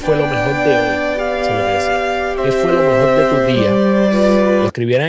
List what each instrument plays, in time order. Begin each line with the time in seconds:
0.00 cello B3, viola D4, violin D5 G5
1.15 viola G4, violin F5
2.37 cello C4, violin C5 E5
3.54 cello G3, violin D5
4.11 viola F4, violin B4